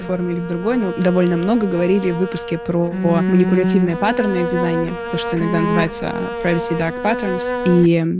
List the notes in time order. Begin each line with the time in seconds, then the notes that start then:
0.00 A#3
2.91 F#3
3.89 B3
4.87 A#3
5.39 G#3
5.86 A#3
6.84 B3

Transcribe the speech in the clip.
форме или в другой, но довольно много говорили в выпуске про манипулятивные паттерны в дизайне, то, что иногда называется privacy dark patterns. И